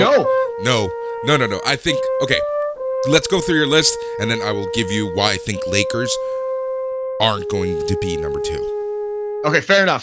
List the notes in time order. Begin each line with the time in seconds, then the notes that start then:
0.00 D5
0.23 C5
0.45 A#4
1.86 C5
2.29 D5
2.76 C5
3.21 A#4
5.52 C5
7.32 G#4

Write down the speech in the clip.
no. No, no, no, no. I think, okay, let's go through your list and then I will give you why I think Lakers aren't going to be number two. Okay, fair enough.